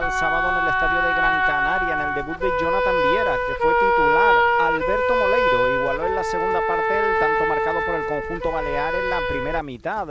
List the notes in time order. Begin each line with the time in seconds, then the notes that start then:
0.00 F#4
2.40 B4
3.59 A#4
4.79 B4
6.00 A4
8.40 B4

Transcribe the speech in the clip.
el sábado en el estadio de Gran Canaria en el debut de Jonathan Viera, que fue titular. Alberto Moleiro igualó en la segunda parte el tanto marcado por el conjunto balear en la primera mitad.